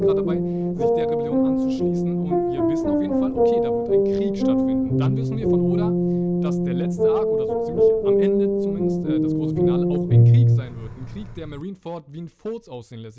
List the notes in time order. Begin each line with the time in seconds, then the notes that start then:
0.00 G3
0.24 F3
0.79 A#3
1.30 C4
1.78 F3
2.30 F4
2.57 E4
2.84 D4
3.08 C4
3.36 A#3
3.88 G3
4.39 C4
4.89 C3
5.43 F3
6.98 A3
7.48 A#3
7.76 A3
8.02 G3
8.79 F3
9.04 D#3
9.56 F3
10.10 A#2